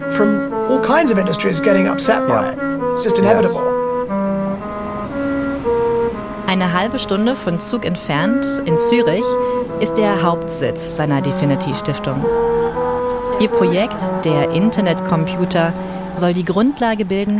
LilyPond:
\new Staff \with { instrumentName = "bassoon" } { \time 4/4 \tempo 4 = 118 cis'4 a4 gis4 cis'4 | c'4 cis'8 b8 ais4 b4 | g4 gis4 cis'4 ais4 | gis1 |
cis'4 ais4 b4 e4~ | e2 fis4 gis4 | ais4 b4. ais8 gis8 fis8 | e4 fis2. | }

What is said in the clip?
from all kinds of industries getting upset by it. It's just inevitable. Yes. Eine halbe Stunde von Zug entfernt, in Zürich, ist der Hauptsitz seiner Definity Stiftung. Ihr Projekt, der Internetcomputer, soll die Grundlage bilden